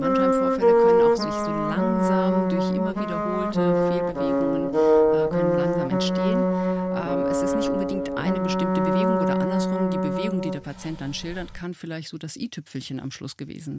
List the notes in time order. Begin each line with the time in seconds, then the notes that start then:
0.00 C4
0.59 A#3
1.17 G#3
1.75 F#3
2.95 G#3
3.53 F3
4.13 C#3
4.72 D#3
5.29 F3
5.89 F#3
7.04 C#3
8.24 F#3